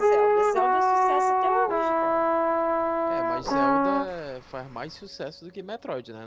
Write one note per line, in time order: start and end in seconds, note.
0.00 0.55 G#4
0.55 1.69 F#4
1.69 3.42 E4
3.49 4.07 C#4